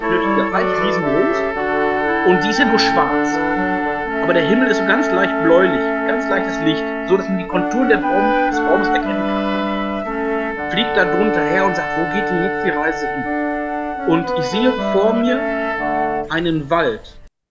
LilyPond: <<
  \new Staff \with { instrumentName = "flute" } { \time 4/4 \tempo 4 = 118 cis''4 d''4 e''4 fis''4~ | fis''4 g''4 fis''2 | e''1~ | e''2~ e''8. fis''4 g''16~ |
g''8. fis''4 e''2~ e''16~ | e''8. fis''2.~ fis''16~ | fis''1~ | fis''4 e''2 fis''4 | }
  \new Staff \with { instrumentName = "oboe" } { \time 4/4 a'1~ | a'1~ | a'1~ | a'2.~ a'8. b'16~ |
b'8. fis'4 b'2 a'16~ | a'1~ | a'1 | b'2 a'2 | }
  \new Staff \with { instrumentName = "clarinet" } { \time 4/4 e'4 fis'4 g'4 fis'4 | e'8 d'8 cis'4 d'2 | cis'1~ | cis'2~ cis'8. d'4~ d'16~ |
d'2.~ d'8. cis'16~ | cis'8. d'2.~ d'16~ | d'1~ | d'2 cis'4 a4 | }
  \new Staff \with { instrumentName = "bassoon" } { \time 4/4 a8 g8 fis8 e8 d8 cis8 d4~ | d4 a,4 d8 e8 fis8 d8 | a1~ | a2~ a8. d'8 cis'8 b16~ |
b8. a4 g2 a16~ | a8. d2.~ d16~ | d2 d'4. cis'8 | b8 a8 g4 a4 d4 | }
>>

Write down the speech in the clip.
knöchrige Eiche, riesengroß. Und die ist ja nur schwarz aber der Himmel ist so ganz leicht bläulich, ganz leichtes Licht, so dass man die Konturen Baum, des Baumes erkennen kann. Ja. Fliegt da drunter her und sagt, wo geht denn jetzt die Reise hin? Und ich sehe vor mir einen Wald,